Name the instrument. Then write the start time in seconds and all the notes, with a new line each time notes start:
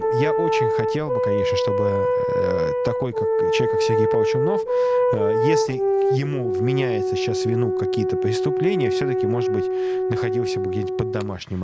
horn
0.00 A4
1.06 B4
3.13 A4
4.66 B4
5.16 A4
5.68 G4
6.21 F#4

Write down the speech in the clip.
я очень хотел бы, конечно, чтобы э, такой как, человек, как Сергей Павлович Умнов, э, если ему вменяется сейчас вину какие-то преступления, все-таки, может быть, находился бы где-нибудь под домашним